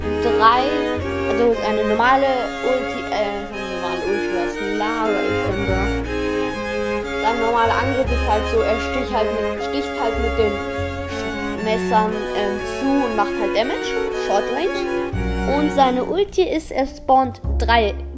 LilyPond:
<<
  \new Staff \with { instrumentName = "violin" } { \time 4/4 \tempo 4 = 119 gis'4 dis''4 cis''4 dis''4 | f''2. gis''4~ | gis''4 fis''4 f''4 fis''4 | gis''2 f''4 fis''4 |
gis''8 fis''16 gis''16 f''4 dis''4 f''4~ | f''2 fis''4 a''4 | gis''2. fis''4 | gis''2 fis''2 | }
  \new Staff \with { instrumentName = "violin" } { \time 4/4 dis'4 gis'4 g'4 c''4 | cis''2. dis''4 | ais'2 gis'4 ais'4 | gis'4 c''4 cis''2 |
dis''4 cis''4 c''4 cis''4~ | cis''1 | dis''4 cis''4. b'8 ais'4 | dis''4 cis''8 b'8 ais'2 | }
  \new Staff \with { instrumentName = "viola" } { \time 4/4 b8 cis'8 dis'4 cis'4 gis'4~ | gis'2.~ gis'8 fis'8 | f'4 dis'2 cis'4 | dis'4 gis'2 ais'4 |
gis'1~ | gis'2 cis'4 fis'4~ | fis'2 f'4 fis'4~ | fis'4 f'4 cis'2 | }
  \new Staff \with { instrumentName = "cello" } { \time 4/4 gis8 ais8 b4 ais4 gis4 | cis'2. c'4 | d'4 dis'4 c'4 ais4 | c'4 gis4 cis'4 c'8 ais8 |
c'4 cis'4 gis4 cis'4~ | cis'2 a8 gis8 fis4 | b4 a8 b8 cis'4 dis'8 cis'8 | b4 cis'4 fis2 | }
>>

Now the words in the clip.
drei, also seine normale Ulti, äh, seine normale Ulti, was laber ich denn da? Sein normaler Angriff ist halt so, er sticht halt mit, sticht halt mit den Sch Messern ähm, zu und macht halt Damage, Short Range. Und seine Ulti ist, er spawnt drei